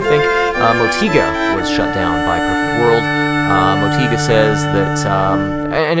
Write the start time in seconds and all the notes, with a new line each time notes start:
0.00 A3 F4 C5 F5
0.53 B3 D5 G5
1.05 C#4 E4 A4 A5
1.33 G5
1.57 D4 F#5
2.64 D3
5.25 D4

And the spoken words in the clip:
think. Uh, Motiga was shut down by Perfect World. Uh, Motiga says that, um, and